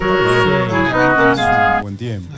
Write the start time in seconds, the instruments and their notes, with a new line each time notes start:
0.00 bassoon F#3, clarinet F#4, oboe A#4, flute C#5
0.23 bassoon G#3
0.43 bassoon F#3
0.70 clarinet E4, oboe G#4
0.89 bassoon B3, clarinet D#4, flute D#5
0.95 oboe F#4
1.14 bassoon A#3, clarinet C#4
1.35 bassoon G#3, clarinet B3, oboe G#4, flute F5